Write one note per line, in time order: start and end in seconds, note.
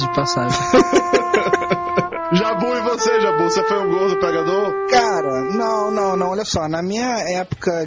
0.00 2.11 F4
2.12 2.97 E4
2.98 3.80 A4
3.80 6.33 G4